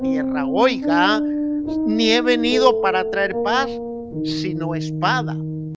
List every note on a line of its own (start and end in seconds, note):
0.00 0.82 C4
0.82 1.64 D4
1.66 2.48 D#4
2.49 3.31 A3
3.31 4.11 A#3
4.11 5.75 D#3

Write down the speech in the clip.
tierra. Oiga, ni he venido para traer paz, sino espada.